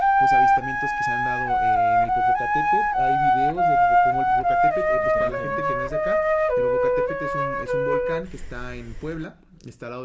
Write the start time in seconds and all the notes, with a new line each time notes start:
0.00 G5
0.60 G#5
1.47 F#5
1.76 F5
2.06 F#5
2.34 G#5
2.93 F#5
3.56 F5
4.12 F#5
4.43 F5
4.70 D#5
5.30 C#5
5.90 D#5
6.49 B4
7.06 C#5
7.66 B4